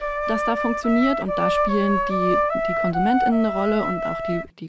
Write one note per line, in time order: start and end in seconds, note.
0.00 0.82 D5
0.82 1.24 E5
1.27 1.68 D5
1.68 2.09 C#5
2.09 2.49 D5
2.49 2.91 E5
2.92 3.30 F#5
3.30 4.45 E5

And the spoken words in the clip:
das da funktioniert und da spielen die, die KonsumentInnen eine Rolle und auch die, die